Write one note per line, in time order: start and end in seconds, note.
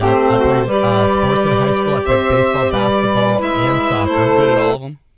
0.00 0.65 A3
0.00 0.69 C4
0.00 0.33 G4
0.00 0.71 C5
0.36 0.66 F#4
0.66 2.03 G3
0.66 3.38 G4
0.66 2.03 B4
0.66 2.05 D5
2.05 2.71 C4
2.05 2.72 C5
2.05 2.71 E5
2.71 3.40 G3
2.71 4.08 B4
2.71 3.39 D5
3.38 4.08 G#3
3.38 4.74 E4
3.38 4.05 E5
4.05 4.76 A3
4.05 4.76 A4
4.05 4.73 C5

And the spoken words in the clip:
I, I played uh, sports in high school. I played baseball, basketball, and soccer, Good at all of them.